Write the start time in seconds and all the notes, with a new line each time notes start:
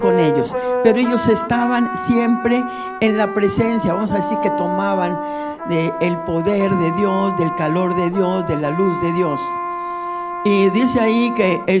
0.00 A#3
0.51 B3
1.03 E4
1.51 F#4
3.05 G4
3.57 E4
4.07 D4
5.58 E4
6.59 F4
8.14 E4
8.63 F4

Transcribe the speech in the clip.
con ellos. Pero ellos estaban siempre en la presencia. Vamos a decir que tomaban de el poder de Dios, del calor de Dios, de la luz de Dios. Y dice ahí que el